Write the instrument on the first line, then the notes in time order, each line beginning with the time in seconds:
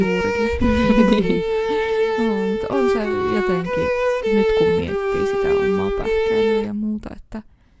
violin
0.00 A#4
0.60 B4
1.22 A4
2.71 G4
3.03 F#4
3.64 B4
4.22 A4
4.87 G4
6.03 A4